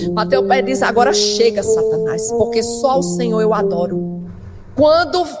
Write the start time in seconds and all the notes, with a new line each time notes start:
0.00 F3
0.30 G3
0.96 G#3
1.64 A3
2.27 A#3
2.93 F3
3.57 G3
3.90 F3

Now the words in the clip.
Bateu o pé e diz: Agora chega, Satanás, porque só o Senhor eu adoro. Quando